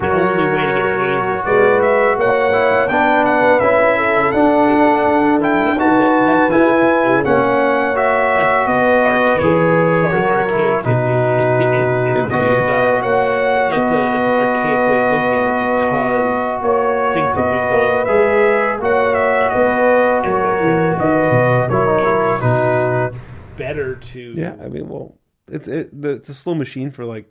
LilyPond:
<<
  \new Staff \with { instrumentName = "trumpet" } { \time 4/4 \tempo 4 = 83 cis''2 d''8 e''8 fis''4 | g''8 fis''8 e''4 fis''4. g''8 | a''4 gis''4 fis''4 e''4 | dis''4 cis''2 b'4~ |
b'4 dis''4 fis''4 dis''4~ | dis''2. cis''4 | dis''4 e''4 fis''8 e''8 dis''4 | cis''4 dis''4 cis''4 b'4 | }
  \new Staff \with { instrumentName = "horn" } { \time 4/4 ais'2 b'4 cis''4 | b'4. a'2~ a'8 | b'2 cis''2 | b'2 ais'4 fis'4~ |
fis'4 b'4 cis''4 b'4~ | b'2. cis''4 | b'2 cis''4 b'4 | ais'4 b'4 ais'4 fis'4 | }
  \new Staff \with { instrumentName = "trombone" } { \time 4/4 fis'2.~ fis'8 e'8 | d'4 e'4 d'4. e'8 | fis'4 e'4 cis'4 fis'4~ | fis'4 gis'4 fis'8 e'8 dis'4~ |
dis'4 fis'2.~ | fis'1~ | fis'4 gis'4 fis'2~ | fis'2 e'16 dis'16 e'8 dis'4 | }
  \new Staff \with { instrumentName = "tuba" } { \time 4/4 fis2 gis4 ais4 | b4 cis'4 d'2 | dis'4 e'4 ais2 | b4 e4 fis4 b,4~ |
b,4 b4 ais4 b4~ | b2. ais4 | b8 ais8 gis4 ais4 b4 | fis8 e8 dis8 b,8 fis4 b,4 | }
>>